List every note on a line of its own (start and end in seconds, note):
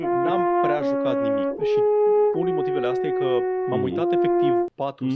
0.01 0.78 F4
0.78 1.56 C#4
1.58 2.33 G#4
2.33 3.89 F#4
3.90 4.68 F4